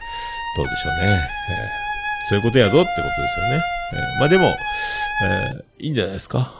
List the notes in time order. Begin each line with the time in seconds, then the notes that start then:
0.00 A#5
0.64 F#5
1.28 G#5
2.63 F5
3.92 F#5
4.58 G#5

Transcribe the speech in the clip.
どうでしょうね。えーそういうことやぞってことですよね。えーまあでも、えーいいんじゃないですか。